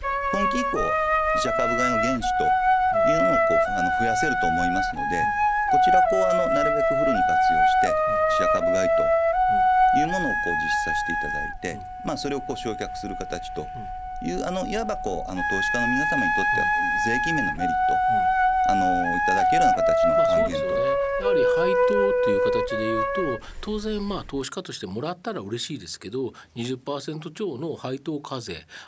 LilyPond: \new Staff \with { instrumentName = "flute" } { \time 4/4 \tempo 4 = 82 cis''4 dis''4 e''4 fis''4 | e''4 fis''4.~ fis''16 gis''4 fis''16~ | fis''16 e''4. fis''4 dis''4 e''16~ | e''8. fis''4 gis''2 fis''16~ |
fis''1~ | fis''4 gis''2. | fis''2 gis''8 fis''8 e''4 | cis''4 b'2 cis''4 | }